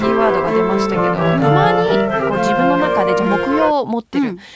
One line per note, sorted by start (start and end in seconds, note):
0.00 0.20 C4
0.00 0.91 E4
0.00 0.47 G4
0.00 0.91 C5
0.20 0.43 B3
0.47 0.68 A3
0.47 1.18 A4
0.68 0.91 G3
0.92 1.16 F3
0.92 1.17 F4
0.92 1.17 D5
1.16 1.39 E3
1.16 1.40 G4
1.16 1.39 C#5
1.16 1.39 E5
1.39 1.62 D3
1.39 1.87 A4
1.39 2.08 D5
1.39 1.86 F5
1.62 1.85 F3
1.87 2.10 G3
1.87 2.10 A#4
1.87 2.33 E5
2.08 2.33 C4
2.08 2.20 A4
2.08 2.20 C5
2.20 2.31 G4
2.20 2.30 A#4
2.30 2.56 A3
2.30 3.71 F4
2.30 2.99 C5
2.30 2.79 F5
2.56 2.79 F3
2.79 3.24 A#3
2.79 3.25 D5
3.06 3.49 A#4
3.24 3.71 F4
3.24 3.71 C5
3.49 3.60 A4
3.60 3.71 B4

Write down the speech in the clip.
キーワードが出ましたけど、うん。たまにこう自分の中でじゃ目標を持ってる、うん。